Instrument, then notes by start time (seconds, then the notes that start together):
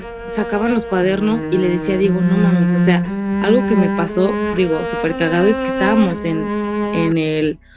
cello
0.00 A#3
1.02 D#3
2.02 F3
3.06 G3
4.07 G#3
4.56 A#3
5.08 C4
6.10 G#3